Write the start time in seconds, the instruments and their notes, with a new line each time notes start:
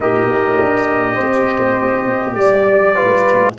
0.00 tuba D#4, trombone G4, horn A#4, trumpet D#5
0.59 tuba D4
1.14 tuba C4, horn C5
2.35 tuba G3, trumpet D5, horn D5
2.95 trombone F4, horn B4